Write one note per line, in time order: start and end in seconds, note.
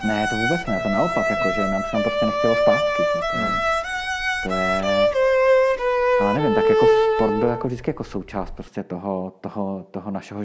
0.00 0.64 F#5
0.66 1.94 E5
1.94 3.21 D5
3.21 3.83 E5
3.83 4.47 F#5
4.50 4.82 E5
4.82 5.13 D5
5.13 5.76 C5
5.78 6.37 B4
6.37 7.65 A4